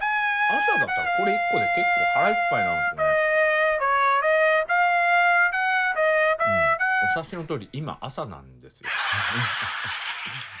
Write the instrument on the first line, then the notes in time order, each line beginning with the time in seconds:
trumpet
0.00 G#5
0.87 F#5
1.05 F5
2.97 D#5
3.79 C#5
4.21 D#5
4.68 F5
5.52 F#5
5.95 D#5
6.39 E5
6.78 F#5